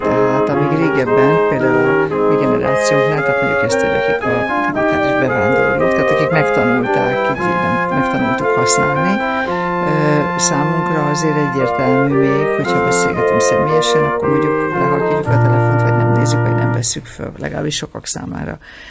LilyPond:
<<
  \new Staff \with { instrumentName = "trumpet" } { \time 4/4 \tempo 4 = 114 gis'4. ais'8 c''4 ais'4 | gis'4 dis''4 f''4 g''4 | gis''4 g''4 f''4 dis''4 | f''4 g''4 gis''4 g''4 |
f''4 g''4 a''2~ | a''2 f''4 d''8 dis''8 | f''4 dis''4 d''4 c''4~ | c''4 ais'2. | }
  \new Staff \with { instrumentName = "horn" } { \time 4/4 dis'4 f'8 g'8 gis'4 g'4 | dis'4 c''4 cis''2 | dis''8 f''8 dis''8 d''8 c''2~ | c''4 b'4 c''2~ |
c''1~ | c''2 d''8 c''8 ais'4 | a'4 c''4 ais'2 | a'4 f'2. | }
  \new Staff \with { instrumentName = "trombone" } { \time 4/4 c'4 cis'4 dis'4. cis'8 | c'4 gis'2 ais'4 | gis'8 f'8 g'4 gis'4 g'4 | gis'4 d'8 e'8 f'4. e'8 |
f'4. e'8 f'2~ | f'2. g'4 | c'4 f'2 g'4 | f'8 dis'8 d'2. | }
  \new Staff \with { instrumentName = "tuba" } { \time 4/4 gis4 cis4 gis4 dis4 | gis2 cis'4 c'8 ais8 | c'8 d'8 dis'4 gis8 ais8 c'8 ais8 | gis4 g4 f4 c'4 |
a4 c'4 f2~ | f2 ais8 a8 g4 | f4 a4 ais4 dis4 | f4 ais,2. | }
>>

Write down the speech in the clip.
Tehát amíg régebben, például a mi generációnknál, tehát mondjuk ezt, hogy akik a digitális bevándorlók, tehát akik megtanulták, így nem megtanultuk használni, számunkra azért egyértelmű még, hogyha beszélgetünk személyesen, akkor mondjuk lehalkítjuk a telefont, vagy nem nézzük, vagy nem veszük föl, legalábbis sokak számára